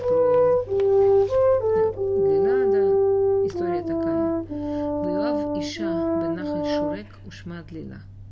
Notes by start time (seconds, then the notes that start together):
0.00 B4
0.67 G4
1.29 C5
1.60 A4
1.96 G4
3.53 F4
3.81 E4
4.49 D4
5.76 E4
6.37 D4